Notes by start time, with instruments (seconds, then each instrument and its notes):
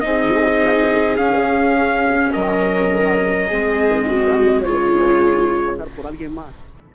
0.00 bassoon C4, viola D#4 G#4, trumpet D#5
1.16 viola C#4, bassoon C#4, trumpet F5
2.32 bassoon F#3, viola A#4, trumpet D#5
3.47 bassoon G#3, viola C4 G#4
4.06 viola F#4
4.63 bassoon C#3, viola G#3 F4, trumpet C#5